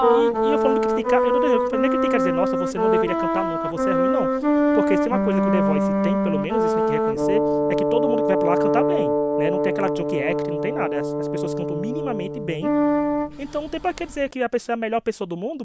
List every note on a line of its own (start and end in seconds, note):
0.00 0.32 A#3
0.32 1.00 A3
1.03 1.70 B3
1.70 2.72 C4
2.75 3.05 A3
3.05 3.73 E4
3.75 4.41 C4
4.41 5.09 D4
5.10 6.46 G3
6.48 7.14 A3
7.14 12.59 D3
12.61 13.29 D4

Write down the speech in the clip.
Uhum. E, e, eu falando de criticar, eu não, eu falei, não é criticar dizer, nossa, você não deveria cantar nunca, você é ruim, não. Porque se tem uma coisa que o The Voice tem, pelo menos isso tem que reconhecer, é que todo mundo que vai pra lá canta bem. Né? Não tem aquela joke act, não tem nada. As, as pessoas cantam minimamente bem então não tem para que dizer que a pessoa é a melhor pessoa do mundo,